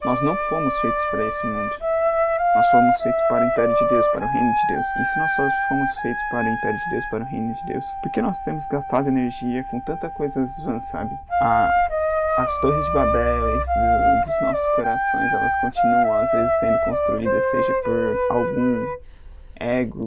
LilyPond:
\new Staff \with { instrumentName = "flute" } { \time 4/4 \tempo 4 = 101 d''2. e''4 | f''4 e''4 d''4 gis''4 | g''2 gis''2 | g''1~ |
g''2. f''4 | dis''4 d''2 f''4 | e''8 d''8 g''4. f''8 e''4~ | e''8 d''8 c''4 b'2 | }